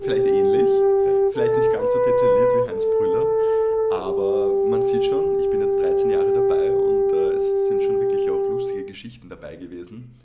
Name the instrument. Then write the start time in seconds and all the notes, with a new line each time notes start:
horn
0.00 G4
1.34 A4
1.78 B4
2.68 A4
4.03 G4